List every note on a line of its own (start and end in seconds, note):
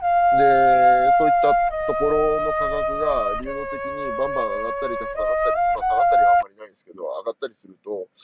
0.00 1.70 F5
1.70 3.41 D#5
3.44 5.15 C#5
5.15 5.54 D#5
5.54 5.76 F5
5.79 5.99 F#5
5.99 6.42 F5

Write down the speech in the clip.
で、そういったところの価格が流動的にバンバン上がったり下がったり、まあ下がったりはあんまりないんですけど、上がったりすると、